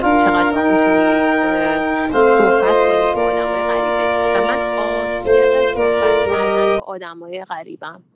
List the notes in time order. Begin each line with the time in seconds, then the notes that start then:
0.00 D4 F4 A#4 F5
0.52 D#4 G5
2.11 A3 C4 C5 F5
2.63 F4 D#5
3.14 A#3 A#4 D5
5.24 A3 C5
5.75 A#3 A#4 D5
6.00 A3
6.25 G3 G4 D#5